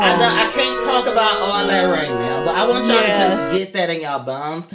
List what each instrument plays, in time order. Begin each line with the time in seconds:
0.00 bassoon B2, clarinet D#4 F#4, flute B4
0.25 clarinet E4, flute C#5
0.50 bassoon B3, clarinet F#4 B4, flute D#5
0.75 bassoon A#3
1.01 bassoon G#3, clarinet G#4, flute E5
1.52 bassoon F#3, clarinet C#4 A#4, flute F#5
2.03 bassoon A#3, clarinet F#4 C#5
2.56 bassoon B3, clarinet B4, flute D#5
3.06 bassoon C#4, clarinet E4, flute E5
3.34 clarinet A#4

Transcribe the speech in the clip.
I, don't- I can't talk about all that right now, but I want y'all to just get that in y'all bones.